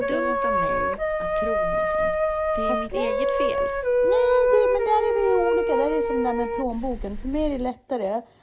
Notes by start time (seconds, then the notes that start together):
0.00 C#5
0.97 D#5
2.91 C#5
3.83 B4
4.78 A#4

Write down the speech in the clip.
det dumt av mig att tro någonting. Det är Fast mitt nej. eget fel. Nej, det, men där är vi ju olika. Där är det som det där med plånboken. För mig är det lättare